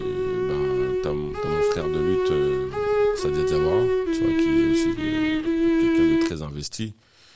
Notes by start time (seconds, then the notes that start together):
0.00 F#4
1.34 G#4
1.80 F#4
2.71 G#4
3.18 F#4
4.06 E4
4.96 D#4
5.45 E4